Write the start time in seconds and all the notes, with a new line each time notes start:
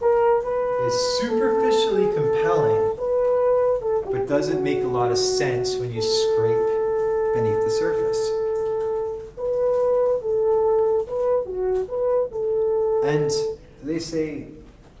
0.01 A#4
0.43 B4
1.28 A4
1.92 G#4
2.11 A4
2.97 B4
3.81 A4
4.05 G4
4.27 F#4
5.94 A4
9.37 B4
10.21 A4
11.07 B4
11.45 F#4
11.88 B4
12.31 A4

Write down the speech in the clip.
is superficially compelling, but doesn't make a lot of sense when you scrape beneath the surface. And they say,